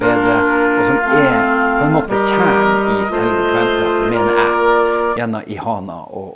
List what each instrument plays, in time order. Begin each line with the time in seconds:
0.00 bassoon A#3, clarinet D4, oboe F4, flute A#4
1.00 bassoon A3, clarinet C4, flute F5
2.07 bassoon G3, clarinet G4, oboe A#4, flute D#5
3.08 bassoon A3, clarinet F4, oboe C5
4.12 bassoon A#3, oboe A#4, flute D5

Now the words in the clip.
bedre, og som er på en måte kjernen i selve Kventeatret, mener jeg, gjennom Ihana og,